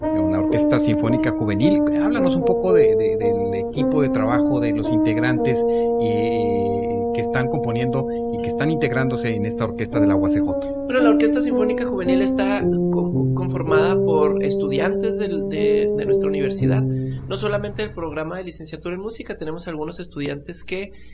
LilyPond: \new Staff \with { instrumentName = "tuba" } { \time 4/4 \tempo 4 = 112 dis'4 d'4 dis'4 d'4 | c'8 ais8 a4 ais4 c'4 | d'4 dis'4 ais2~ | ais1~ |
ais2~ ais8 d'4 cis'8~ | cis'8 d'4 b4 c'4 f8~ | f8 c4 g2~ g8~ | g4 gis4 g4 c4 | }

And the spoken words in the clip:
con la Orquesta Sinfónica Juvenil. Háblanos un poco de, del equipo de trabajo, de los integrantes que están componiendo y que están integrándose en esta orquesta de la UACJ. Bueno, la Orquesta Sinfónica Juvenil está conformada por estudiantes de nuestra universidad, no solamente el programa de licenciatura en música, tenemos algunos estudiantes que